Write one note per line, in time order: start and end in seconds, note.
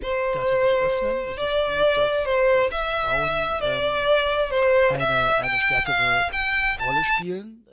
0.02 1.37 C5
1.37 2.25 D5
2.25 2.70 C5
2.71 3.60 E5
3.60 4.50 D5
4.50 4.95 C5
4.99 5.42 E5
5.42 5.85 G5
5.85 6.30 F5
6.32 6.77 G5
6.79 7.23 A5